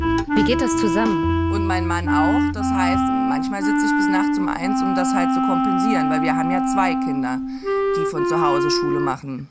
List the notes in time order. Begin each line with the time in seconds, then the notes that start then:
0.00 E4
0.27 D4
0.48 E4
2.03 D4
2.55 C4
3.57 D4
4.57 C4
7.62 G4
8.13 F4